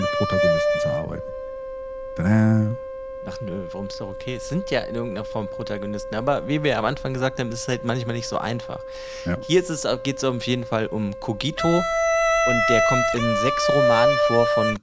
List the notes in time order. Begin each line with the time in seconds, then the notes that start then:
0.00 D5
1.05 C5
11.57 E5
13.17 D5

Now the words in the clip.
mit Protagonisten zu arbeiten. Tada. Ach nö, warum ist doch okay? Es sind ja in irgendeiner Form Protagonisten, aber wie wir am Anfang gesagt haben, ist es halt manchmal nicht so einfach. Ja. Hier geht es auf jeden Fall um Kogito und der kommt in sechs Romanen vor von